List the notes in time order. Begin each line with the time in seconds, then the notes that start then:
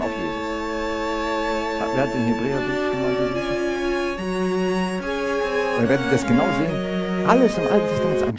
0.00 A3 E4 C#5 A5
2.51 D4 F#4 D5
2.93 C#4
3.32 F4 G#5
3.78 C#5
4.17 F#3 F#4 A#5
4.99 C#4 G#4 G#5
5.42 C4
5.82 A#3 C#4 F#5
6.22 G#3 F5
6.66 F#3 A#4 D#5
7.49 G#3 G#4 C5
7.96 F#4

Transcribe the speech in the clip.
auf Jesus. Wer hat den Hebräerbrief schon mal gelesen? Da werdet ihr das genau sehen. Alles im Alten Testament ist ein